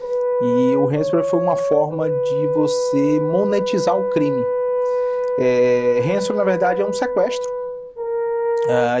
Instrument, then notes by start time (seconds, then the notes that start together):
horn
0.00 B4
0.94 C#5
1.89 B4
7.96 A#4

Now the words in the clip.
E o ransomware foi uma forma de você monetizar o crime. É, ransomware, na verdade, é um sequestro. Uh,